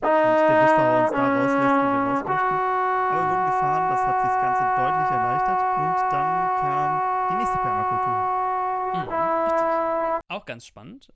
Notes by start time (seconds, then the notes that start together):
0.03 D#4
1.12 C#4
2.27 F#4
9.09 E4